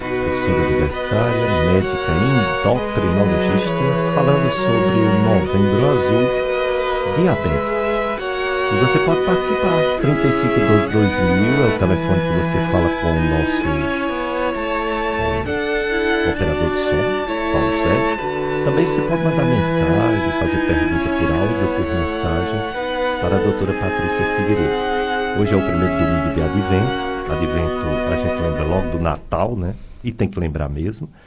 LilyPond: <<
  \new Staff \with { instrumentName = "violin" } { \time 4/4 \tempo 4 = 66 b'4 dis''4 fis''4 dis''4 | cis''2 dis''2 | e''4 fis''4 dis''4 e''4 | fis''4 gis''2. |
a''4 fis''4 a''2~ | a''4 gis''2. | fis''2 gis''4 fis''4 | e''4 fis''4 dis''2 | }
  \new Staff \with { instrumentName = "violin" } { \time 4/4 fis'4 b'4 cis''4 b'4~ | b'4 ais'4 b'2~ | b'4 cis''4 b'4 gis'4 | b'2. cis''4~ |
cis''4 a'4 d''4 cis''4 | b'2. cis''4~ | cis''4 b'8 a'8 gis'2~ | gis'4 fis'2. | }
  \new Staff \with { instrumentName = "viola" } { \time 4/4 dis'4 fis'2 gis'4~ | gis'4 fis'2. | gis'4 fis'2 e'4 | dis'4 e'2.~ |
e'4 d'8 e'8 fis'4 e'4 | fis'4 e'2.~ | e'4 dis'2. | cis'2 b2 | }
  \new Staff \with { instrumentName = "cello" } { \time 4/4 b,4 b4 ais4 gis8 fis8 | e4 fis4 b4 ais4 | gis4 ais4 b4 cis'4 | b8 a8 e4 e'8 dis'8 cis'8 b8 |
a4 d'2 a4 | d4 e4 e'8 dis'8 cis'8 b8 | a4 b4 c'2 | cis'4 ais4 b2 | }
>>